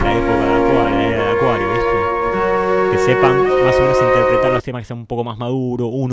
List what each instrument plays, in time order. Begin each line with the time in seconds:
0.00 double bass A#3, cello C#4, horn F4, flute A#4
1.16 cello F4, horn A#4, flute C#5
2.31 double bass F#3, cello F#4
3.45 double bass D#4, horn C5, flute D#5